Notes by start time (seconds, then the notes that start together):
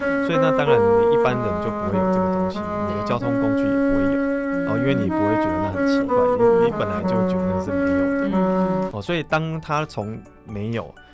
0.00 C#4
0.32 C4
0.65 A#3
1.28 G#3
1.91 F#3
2.53 G#3
3.19 C#4
5.07 D#4
5.72 C#4
6.07 B3
6.37 A#3
6.70 G#3
7.02 F#3
7.66 C#4
8.31 F#3